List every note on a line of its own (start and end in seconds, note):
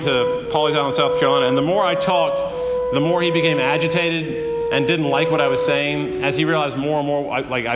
0.00 0.42 B4
0.43 0.84 A#4
0.84 1.67 B4
1.67 2.50 C#5
2.50 4.16 B4
4.18 5.00 A#4
5.00 5.83 B4
5.84 6.68 F#4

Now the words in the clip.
to Pawleys Island, South Carolina, and the more I talked, the more he became agitated and didn't like what I was saying. As he realized more and more, like I